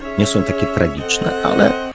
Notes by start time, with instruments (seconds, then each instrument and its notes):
0.00 cello C#4, viola G#4, violin C#5 E5
0.97 cello C4, viola A4, violin D#5 F#5